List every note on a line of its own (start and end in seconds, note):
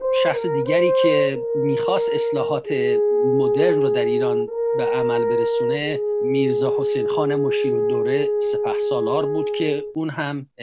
0.00 0.33 C5
0.33 0.65 A#4
0.65 1.32 C5
1.32 2.64 A#4
2.64 4.47 G#4
4.47 5.81 A#4
5.82 9.95 G#4